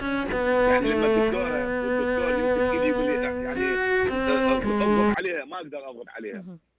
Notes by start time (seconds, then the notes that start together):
0.00 C#4
0.32 B3
0.82 A3
1.32 B3
3.56 F#4
4.08 C4
4.63 G#3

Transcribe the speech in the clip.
يعني لما الدكتورة والدكتور يمسك إيدي يقول لي يعني أضغط عليها ما أقدر أضغط عليها.